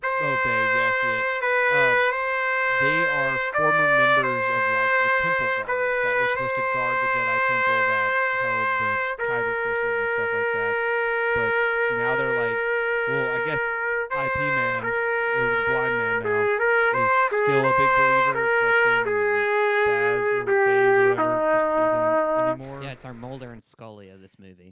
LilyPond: \new Staff \with { instrumentName = "trumpet" } { \time 4/4 \tempo 4 = 85 c''2 b'4 c''4~ | c''4 d''4 c''2 | b'4 c''2.~ | c''4 ais'2.~ |
ais'1 | c''4 ais'2 gis'8 ais'8 | c''8 gis'8 c''4 ais'4 gis'4~ | gis'4 g'4 dis'2 | }